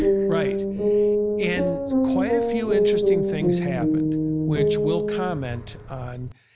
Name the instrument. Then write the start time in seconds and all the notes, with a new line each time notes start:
tuba
0.00 G3
0.78 G#3
1.55 C#4
1.90 C4
2.27 A#3
2.68 G#3
3.02 G3
3.42 F3
3.77 D#3
4.55 G#3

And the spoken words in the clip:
right. And quite a few interesting things happened, which we'll comment on